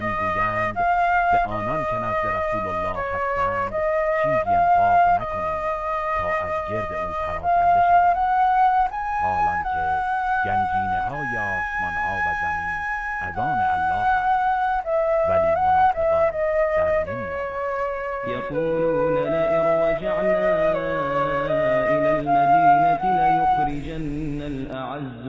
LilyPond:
\new Staff \with { instrumentName = "flute" } { \time 4/4 \tempo 4 = 81 dis''4 f''4 dis''2 | cis''4 dis''4 f''4 dis''4~ | dis''2 f''4 fis''4 | gis''4 fis''2 gis''4~ |
gis''2 fis''2 | e''4 fis''8 e''8 dis''4 cis''4~ | cis''4 b'4 e''4 dis''4 | cis''4 dis''4 f''4 fis''4 | }